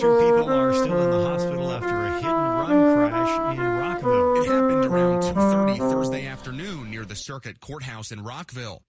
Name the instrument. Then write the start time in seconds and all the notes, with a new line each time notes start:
bassoon
0.00 A#3
0.46 C4
0.87 F3
1.80 F4
2.22 E4
2.66 D4
3.10 E4
3.56 F4
4.02 B3
4.45 C4
4.89 F3
5.34 G3
5.76 C3